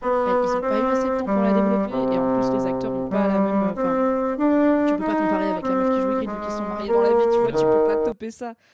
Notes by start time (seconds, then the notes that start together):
0.02 B3
0.61 C4
1.26 G3
1.89 C3
3.10 G3
3.75 C4
4.38 D4
4.99 D#4
5.61 C4
6.25 G#3
6.87 A#3
7.51 D#3